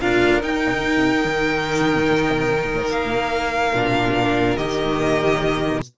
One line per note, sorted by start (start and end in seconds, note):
0.00 0.43 D4
0.00 0.40 F4
0.00 5.82 A#4
0.00 0.42 F5
0.40 3.74 D#4
0.40 1.24 D#4
0.40 2.91 G5
1.24 2.89 D#3
2.89 3.72 A#3
2.89 4.57 F5
3.73 4.57 A#2
3.73 4.57 D4
4.57 5.82 D#3
4.57 5.82 G4
4.57 5.82 D#5